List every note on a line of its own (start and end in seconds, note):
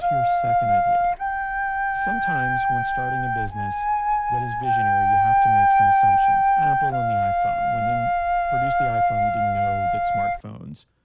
0.00 1.15 F5
1.17 3.48 G5
3.49 4.63 G#5
4.63 6.91 G5
6.91 10.37 F5